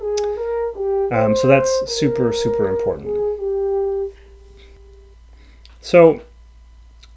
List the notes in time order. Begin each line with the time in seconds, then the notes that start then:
0.00 G#4
0.36 A#4
0.75 G4
1.11 C5
1.87 A#4
3.02 G#4
3.37 G4